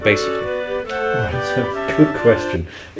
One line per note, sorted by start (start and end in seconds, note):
0.00 0.20 D4
0.00 0.64 F#4
0.00 0.44 A4
0.00 0.85 D5
0.20 0.41 C#4
0.44 0.85 B3
0.44 0.87 B4
0.65 0.83 G4
0.83 1.29 A3
0.83 1.26 A4
0.83 1.31 C5
0.83 1.30 F#5
1.29 1.71 B3
1.29 2.15 G4
1.29 1.73 D5
1.29 1.63 G5
1.63 1.73 B5
1.71 2.15 C#4
1.71 2.16 E5
1.71 2.56 A5
2.15 2.56 D4
2.15 2.56 F4
2.15 2.37 D5
2.37 2.56 C5